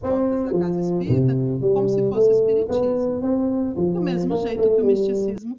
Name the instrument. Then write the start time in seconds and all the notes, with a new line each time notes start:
tuba
0.03 C4
0.52 F3
1.08 C3
1.61 G3
2.14 A3
2.68 B3
3.22 C4
3.76 F3
4.30 A#3
4.57 A3
4.82 G3